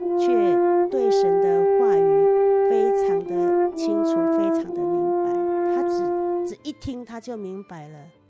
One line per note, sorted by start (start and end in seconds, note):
0.00 0.89 F4
0.89 3.23 G4
3.24 3.71 F4
3.71 4.65 E4
4.67 6.55 F4